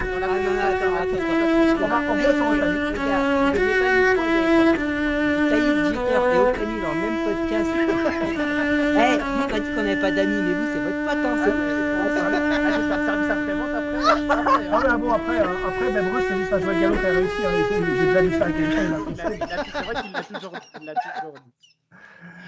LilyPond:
\new Staff \with { instrumentName = "cello" } { \time 4/4 \tempo 4 = 101 fis'2 e'4 d'4~ | d'4 cis'4 fis'4 e'4 | d'2 b4 e'4~ | e'2 d'4. cis'8 |
d'1~ | d'1~ | d'4. e'8 fis'2 | e'8 fis'8 gis'4 fis'8. e'16 dis'4 | }